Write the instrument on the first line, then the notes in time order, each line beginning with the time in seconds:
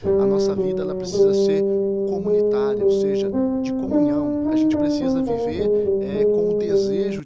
tuba
0.04 G3
0.56 F#3
1.12 G3
2.23 G#3
2.79 G3
3.32 C4
3.90 D4
4.45 D#4
4.73 D4
5.01 C4
5.26 A#3
5.57 G#3
5.84 G3
6.13 G#3
6.68 G3